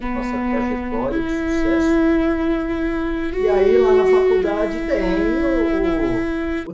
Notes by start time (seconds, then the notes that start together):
0.00 B3
1.11 E4
3.32 F#4
4.43 E4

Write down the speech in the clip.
nossa trajetória de sucesso. E aí, lá na faculdade, tem o, o, o